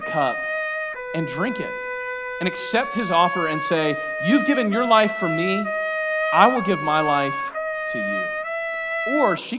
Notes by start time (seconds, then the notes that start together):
0.00 D#5
0.94 B4
2.80 C#5
3.75 D#5
4.70 E5
5.64 D#5
6.55 C#5
7.54 D#5
8.44 E5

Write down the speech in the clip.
cup and drink it and accept his offer and say, You've given your life for me, I will give my life to you. Or she